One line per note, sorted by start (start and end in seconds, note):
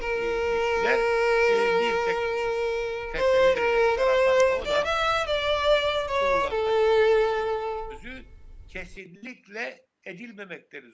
0.00 3.15 A#4
3.16 3.55 C5
3.55 3.97 A#4
3.97 4.60 C5
4.64 4.84 D5
4.84 5.26 E5
5.26 6.07 D5
6.07 6.49 C#5
6.49 7.96 A4